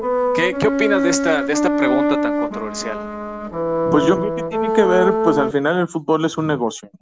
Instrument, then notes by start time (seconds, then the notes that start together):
bassoon
0.00 B3
0.50 C#4
1.51 D4
2.50 G#3
3.50 E3
4.50 A3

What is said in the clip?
qué, opinas de esta, de esta pregunta tan controversial? Pues yo creo que tiene que ver, pues al final el fútbol es un negocio,